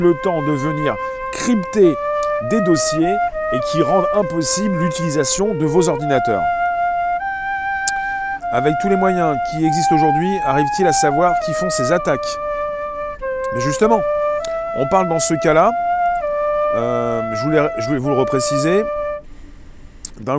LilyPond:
\new Staff \with { instrumentName = "flute" } { \time 4/4 \tempo 4 = 100 c''2. d''4 | dis''4 f''8 dis''8 d''4 c''4~ | c''4 ais'4 f''2 | g''2 f''2 |
g''4 gis''4 g''8 f''8 dis''4 | d''2 c''4 d''4 | e''2 f''4 d''4 | e''2 d''2 | }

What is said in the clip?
le temps de venir crypter des dossiers et qui rendent impossible l'utilisation de vos ordinateurs. Avec tous les moyens qui existent aujourd'hui, arrive-t-il à savoir qui font ces attaques? Mais justement, on parle dans ce cas-là, euh, je, voulais, je voulais vous le repréciser, d'un